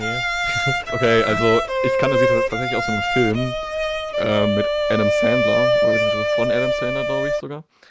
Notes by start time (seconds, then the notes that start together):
0.00 F5
0.86 E5
1.67 C5
2.51 F5
3.34 D#5
4.12 D5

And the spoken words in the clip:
Nee. Okay, also ich kannte sie tats- tatsächlich aus einem Film äh, mit Adam Sandler oder beziehungsweise von Adam Sandler, glaube ich sogar.